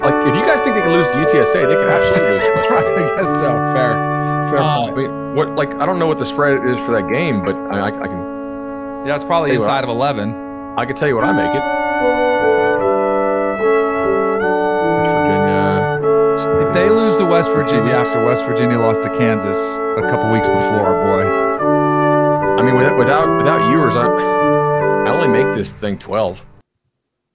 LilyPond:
<<
  \new Staff \with { instrumentName = "trumpet" } { \time 4/4 \tempo 4 = 75 d''2 e''2 | d''2 e''2~ | e''1~ | e''2 fis''2 |
e''2 fis''2 | e''1~ | e''4 fis''4 e''4 d''4 | b'4 cis''4 d''4 b'4 | }
  \new Staff \with { instrumentName = "horn" } { \time 4/4 a'4 b'8 d''4. cis''4 | a'1~ | a'1~ | a'2. b'4~ |
b'4 a'2.~ | a'1~ | a'2~ a'8 g'8 fis'4 | g'2 a'4. g'8 | }
  \new Staff \with { instrumentName = "trombone" } { \time 4/4 fis'2 b'4 a'8 g'8 | fis'2 cis'2~ | cis'1~ | cis'2 d'2~ |
d'4 cis'4 d'2 | cis'1~ | cis'4 d'4. cis'8 d'4~ | d'4 e'4 d'2 | }
  \new Staff \with { instrumentName = "tuba" } { \time 4/4 d'8 cis'8 b8 a8 g4 a4 | d2 a2~ | a1~ | a2 d'8 cis'8 b8 a8 |
g4 a8 g8 fis8 e8 d4 | a1~ | a4 fis8 g8 a4 d4 | g8 fis8 e4 fis8 d8 g4 | }
>>